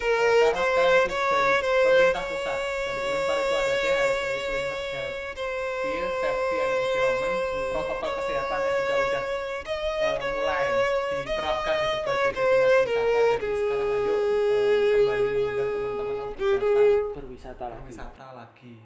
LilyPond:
\new Staff \with { instrumentName = "violin" } { \time 4/4 \tempo 4 = 112 ais'4 c''4 cis''4 c''4 | cis''1~ | cis''2 c''2~ | c''2. cis''4~ |
cis''2 dis''4 cis''4~ | cis''4 dis''4. cis''8 c''4 | ais'4 gis'2.~ | gis'2~ gis'8 g'8 gis'4 | }